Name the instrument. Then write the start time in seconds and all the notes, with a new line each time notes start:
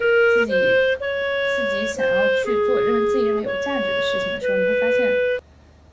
clarinet
0.00 A#4
0.48 C5
1.00 C#5
1.97 C5
2.44 G#4
3.44 C#5
4.41 B4